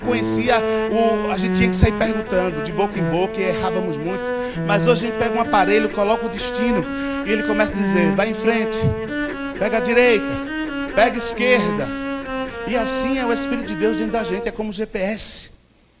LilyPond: \new Staff \with { instrumentName = "cello" } { \time 4/4 \tempo 4 = 132 a,4 a4 gis4 fis4 | gis8 a8 b8 a8 gis8 e8 a4~ | a4 b4 e4 a4 | d'4 ais4 b4 cis'4 |
d'4 g4 a2 | d'8 cis'8 b4 cis'4 dis'8 cis'8 | c'8 ais8 gis4 cis'4 c'8 ais8 | c'4 cis'4 dis'4 ais4 | }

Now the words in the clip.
conhecia, o, a gente tinha que sair perguntando de boca em boca e errávamos muito. Mas hoje a gente pega um aparelho, coloca o destino e ele começa a dizer: vai em frente, pega a direita, pega a esquerda. E assim é o Espírito de Deus dentro da gente, é como o GPS.